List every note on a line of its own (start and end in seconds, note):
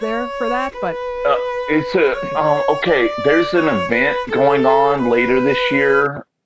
0.00 0.71 C#5
0.73 2.13 B4
2.13 2.84 C#5
2.85 3.56 D5
3.56 3.91 C#5
3.92 4.27 B4
4.29 4.97 A4
4.97 6.05 B4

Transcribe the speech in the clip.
there for that, but uh, It's a um okay, there's an event going on later this year